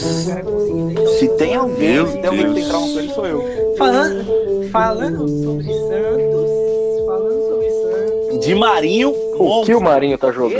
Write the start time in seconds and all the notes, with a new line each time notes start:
0.01 E3
0.24 F#3
0.44 G#3
0.69 E3
0.94 A3
1.42 B3
1.90 C#4
2.37 D4
3.06 C#4
3.32 B3
3.55 A3
3.77 G3
4.26 A3
4.44 G3
4.76 F#3
4.98 E3
5.16 D3
5.66 A3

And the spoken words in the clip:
O cara conseguiu deixar o Se Santos tem alguém, Meu se tem alguém que tem trauma com ele, sou eu. Falando, falando sobre Santos, falando sobre Santos. De Marinho, O que o Marinho tá jogando?